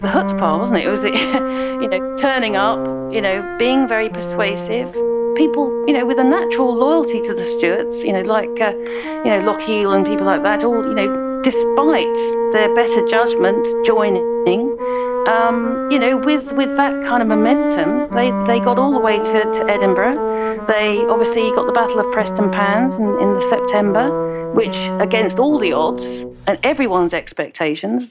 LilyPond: \new Staff \with { instrumentName = "bassoon" } { \time 4/4 \tempo 4 = 73 g4 c'2 c4 | f'4 f4 ais2~ | ais2. dis'4 | d'4 c'4 ais2~ |
ais2 b4 c'4 | cis'4 d'4 g4 a4 | b8 a8 gis8 ais8 b4 fis4 | b4 e4 fis4 b,4 | }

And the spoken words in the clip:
the chutzpah, wasn't it? It was the, you know, turning up, you know, being very persuasive. People, you know, with a natural loyalty to the Stuarts, you know, like, uh, you know, Lochiel and people like that, all, you know, despite their better judgment, joining. um, you know, with with that kind of momentum, they they got all the way to, to Edinburgh. They obviously got the Battle of Prestonpans in, in the September, which against all the odds and everyone's expectations,